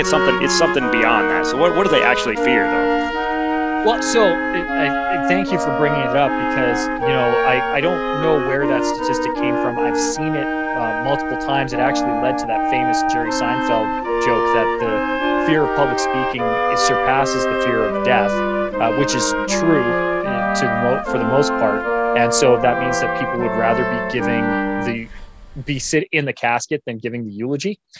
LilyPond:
<<
  \new Staff \with { instrumentName = "flute" } { \time 4/4 \tempo 4 = 77 cis''4 dis''2 f''4 | fis''4 gis''4 f''4 dis''4 | gis''8 fis''16 gis''16 g''4 gis''4 ais''4 | gis''4 g''2 gis''4 |
g''4 a''4 ais''4 gis''4 | g''4 f''4 dis''4 d''4 | c''4 d''4 dis''4 c''4 | d''4 c''2 ais'4 | }
  \new Staff \with { instrumentName = "oboe" } { \time 4/4 ais'8 gis'8 fis'4 b'4 ais'4~ | ais'4 gis'2 ais'4 | gis'4 cis''4 dis''4 ais'4~ | ais'1~ |
ais'4 c''4 d''4 c''4 | ais'8 c''8 d''4 c''4 b'4 | c''8 ais'8 gis'4 g'4 f'4~ | f'4 g'4 a'4 g'4 | }
  \new Staff \with { instrumentName = "clarinet" } { \time 4/4 fis'8 f'8 dis'4 gis'4 d'4 | dis'2 cis'4 ais4 | dis'4 ais'4 gis'8 fis'8 f'8 dis'8 | f'8 d'8 dis'2 ais4 |
dis'2 f'4 dis'8 f'8 | g'4 gis'8 g'2 f'8 | dis'4 f'4 ais4 c'4 | ais2 a4 d'4 | }
  \new Staff \with { instrumentName = "bassoon" } { \time 4/4 fis4 b8 ais8 gis4 ais4 | dis'4 c'4 cis'2 | c'4 ais4 c'4 d'8 b8 | d'8 ais8 dis'2 d'4 |
dis'4 c'4 ais4 c'8 d'8 | dis'4 b4 c'4 g4 | gis4 g8 f8 g4 a4 | ais4 e4 fis4 g4 | }
>>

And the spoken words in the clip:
it's something it's something beyond that. So what, what do they actually fear though? Well, so it, I, thank you for bringing it up because you know I I don't know where that statistic came from. I've seen it uh, multiple times. It actually led to that famous Jerry Seinfeld joke that the fear of public speaking surpasses the fear of death uh, which is true to the mo- for the most part. And so that means that people would rather be giving the be sit in the casket than giving the eulogy,